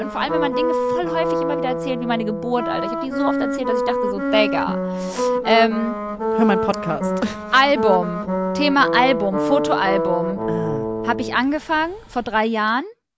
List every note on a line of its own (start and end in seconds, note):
0.00 0.26 G#3
0.27 0.50 E3
0.50 1.01 B3
1.02 2.56 E3
2.56 3.08 E4
3.08 3.60 C#4
3.62 4.14 B3
4.15 4.66 C#4
4.66 5.14 F#3
5.14 5.40 B3
5.43 5.69 A3
5.69 6.18 G#3
6.18 6.70 A3
6.71 6.96 G#3
6.99 7.23 F#3
7.23 7.73 G#3
7.73 7.99 A3
8.00 8.25 G#3
8.25 8.77 F#3
8.77 9.29 E3
9.30 9.82 D3
9.82 10.33 E3
10.35 11.38 A2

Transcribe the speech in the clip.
Und vor allem, wenn man Dinge voll häufig immer wieder erzählt, wie meine Geburt, Alter. Ich habe die so oft erzählt, dass ich dachte so, Digga. Ähm, Hör meinen Podcast. Album. Thema Album, Fotoalbum. Ah. Habe ich angefangen vor drei Jahren.